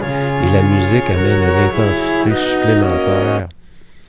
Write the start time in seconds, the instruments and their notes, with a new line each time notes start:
0.00 double bass C#3, cello F4, flute G#4, clarinet C#5
1.14 double bass F#3, cello F#4, flute A#4
1.71 cello E4, flute G#4
2.26 double bass B3, cello D#4, flute F#4, clarinet D#5
2.85 double bass A#3, cello C#4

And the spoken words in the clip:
Et la musique amène une intensité supplémentaire